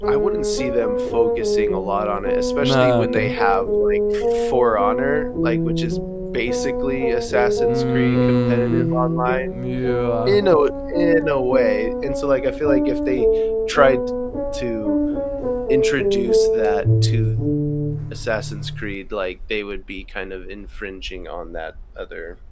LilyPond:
\new Staff \with { instrumentName = "tuba" } { \time 4/4 \tempo 4 = 107 gis4 cis'8 b8 ais8 gis8 fis4 | b2 ais8 gis4 ais8~ | ais8 b4 e4 fis4 b8~ | b8 ais8 gis8 ais4 b4 e8~ |
e8 fis4 b4 cis'4 d'8 | cis'8 b4 cis'4 d'4 a8~ | a8 b4 cis'4 d'8 cis'8 b8 | a8 g8 a4 a,4 d4 | }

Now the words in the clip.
I wouldn't see them focusing a lot on it, especially No, when okay. they have like For Honor, like which is basically Assassin's Creed Mm. competitive online Yeah. in a in a way. And so like I feel like if they tried to introduce that to Assassin's Creed, like they would be kind of infringing on that other.